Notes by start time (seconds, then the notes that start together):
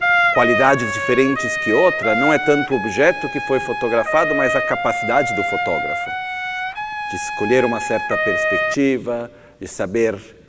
0.01 F5
0.35 D#5
0.68 C#5
1.35 D#5
2.02 F5
2.34 F#5
2.70 G#5
4.05 D#5
4.72 F5
6.06 F#5
6.75 G#5
8.10 D#5